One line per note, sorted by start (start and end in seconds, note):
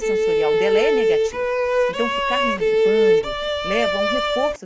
0.00 1.30 A4
1.32 1.93 B4
1.93 2.58 C#5
2.59 3.23 A4
3.23 4.53 D5